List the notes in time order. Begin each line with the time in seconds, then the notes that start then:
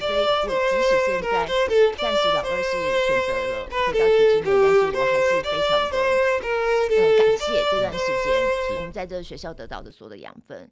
0.00 D5
0.47 C5
1.21 A#4
1.47 C5
1.68 A4
1.98 D5
2.43 C5
3.70 B4
3.93 A4
4.45 G4
4.93 C5
5.43 D5
5.91 C5
6.42 A#4
6.89 A4
7.40 D5
7.92 C5